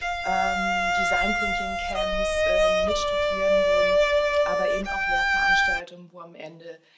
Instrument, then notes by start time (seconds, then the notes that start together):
violin
0.01 F5
1.94 D#5
2.89 D5
4.85 G5